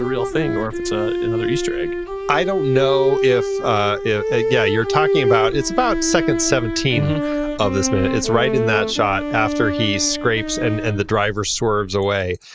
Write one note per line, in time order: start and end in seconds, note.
0.00 0.33 G4
0.33 0.67 E4
0.71 2.06 F4
2.06 4.13 G4
4.14 4.82 A4
4.82 5.51 G4
5.51 6.89 E4
6.90 7.59 D4
7.60 8.24 C4
8.24 8.93 A3
8.94 10.32 D4
10.35 11.04 D#4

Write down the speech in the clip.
a real thing or if it's a, another Easter egg. I don't know if, uh, if uh, yeah, you're talking about it's about second 17 mm-hmm. of this minute. It's right in that shot after he scrapes and and the driver swerves away,